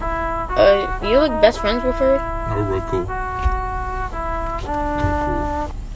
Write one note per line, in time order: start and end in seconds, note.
0.00 0.49 E4
0.49 1.00 F#4
1.02 1.28 E4
1.28 1.54 D#4
1.54 3.08 E4
3.08 4.11 F#4
4.11 4.63 E4
4.66 5.69 D4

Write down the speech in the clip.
brother. uh, you look best friends with her? No, we're real cool. Real cool.